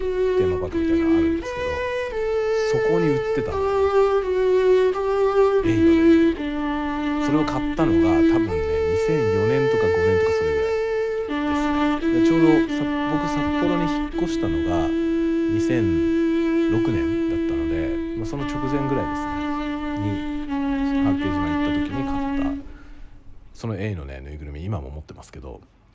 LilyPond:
\new Staff \with { instrumentName = "viola" } { \time 4/4 \tempo 4 = 85 fis'4 e'4 b'4 a'4~ | a'4 g'4 fis'4 g'4 | e'4 d'2 e'4 | a'1 |
d'4 e'4 d'2 | e'1~ | e'2 d'2~ | d'4 cis'4 d'4 cis'4 | }